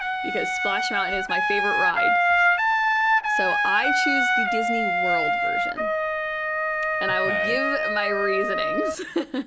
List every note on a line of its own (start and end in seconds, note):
0.00 1.28 F#5
1.28 1.92 G#5
1.95 2.57 F5
2.57 3.21 A5
3.23 3.83 G#5
3.83 4.46 F#5
4.46 5.74 F5
5.76 8.95 D#5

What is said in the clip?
because Splash Mountain is my favorite ride. So I choose the Disney World version. And I will give my reasonings.